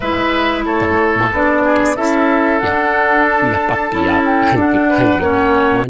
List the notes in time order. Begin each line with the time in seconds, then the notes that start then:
0.00 G#3 E4 B4 E5
0.65 A3 A4 C#5
1.32 B3 D4 D5
1.64 G#4
1.96 C#4 E4 A4 E5
2.59 D4 F#5
3.27 A5
3.90 C#4 E4
4.25 G5
4.54 D4 F#5
4.89 B4
5.19 A#3 C#4 C#5